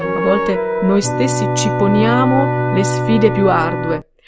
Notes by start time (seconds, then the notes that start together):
0.00 F#3 C#4 A#4 C#5
0.51 E4 B4
1.02 B2 D4 F#4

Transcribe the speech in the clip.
A volte noi stessi ci poniamo le sfide più ardue.